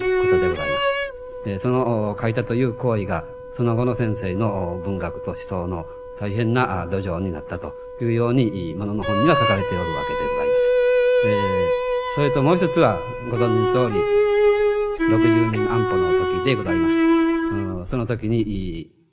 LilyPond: \new Staff \with { instrumentName = "violin" } { \time 4/4 \tempo 4 = 108 fis'4 cis''4 b'2~ | b'1~ | b'1~ | b'1~ |
b'16 cis''4 b'2~ b'8.~ | b'1 | fis'4 gis'2 e'4 | fis'2 e'2 | }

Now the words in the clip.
ことでございます。その書いたという行為が、その後の先生の文学と思想の大変な土壌になったというように、ものの本には書かれておるわけでございます。それともう一つは、ご存知の通り、60年安保の時でございます。うんその時に、